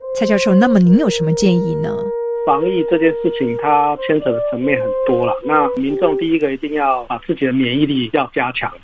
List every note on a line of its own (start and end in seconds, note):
0.00 0.83 C5
0.85 3.95 A#4
3.95 4.16 C5
4.19 4.60 D5
4.60 5.41 C5
5.41 5.83 B4
5.87 6.29 G4